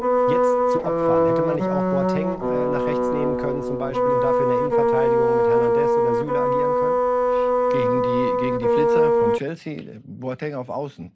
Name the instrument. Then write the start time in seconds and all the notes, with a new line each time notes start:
bassoon
0.00 B3
0.83 E3
1.58 F#3
2.38 B2
3.92 B3
4.69 A#3
6.26 B3
8.60 A#3